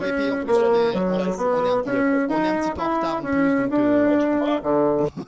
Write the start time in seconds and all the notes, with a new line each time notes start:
0.00 C#4
0.47 A#3
0.93 F#3
1.36 B3
1.85 C#4
2.28 D#4
2.78 E4
3.22 C#4
3.69 D4
4.63 D3